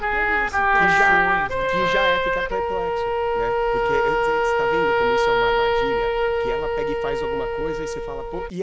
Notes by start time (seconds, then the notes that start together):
0.00 G#4
0.51 G4
1.50 C5
2.50 A#4